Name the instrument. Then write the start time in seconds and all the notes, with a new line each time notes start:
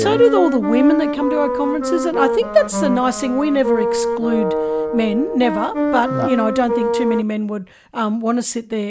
bassoon
0.00 C#4
0.60 D4
1.17 B3
1.79 C4
2.12 A#3
2.39 G#3
2.71 G3
2.99 G#3
3.62 A#3
4.19 D#3
5.40 D#4
5.73 D4
6.02 C4
6.67 A#3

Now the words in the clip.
And so do all the women that come to our conferences. And I think that's the nice thing. We never exclude men, never. But, you know, I don't think too many men would um, want to sit there